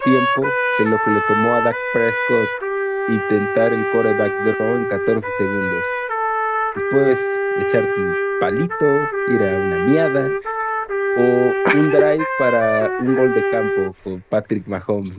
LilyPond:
\new Staff \with { instrumentName = "trumpet" } { \time 4/4 \tempo 4 = 138 cis''4 b'4 a'2 | b'2 g'2~ | g'1 | b'2 a'4. g'8~ |
g'1 | a'4 g'2. | a'4 g'2. | c''4 d''8 fis'8 g'2 | }